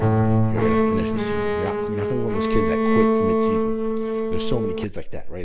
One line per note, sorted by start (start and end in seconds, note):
0.00 0.56 A2
0.60 1.16 A3
1.16 2.33 G#3
2.33 4.83 A3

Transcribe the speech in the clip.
you're gonna finish the season. You're not you're not gonna be one of those kids that quits mid-season. There's so many kids like that, right?